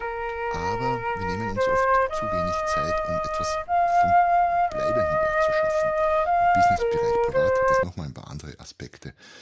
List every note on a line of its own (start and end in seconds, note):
0.00 1.54 A#4
1.56 2.08 C5
2.08 3.65 D#5
3.67 4.70 F5
4.70 6.25 D#5
6.25 6.78 F5
6.78 7.30 A#4
7.33 7.83 C5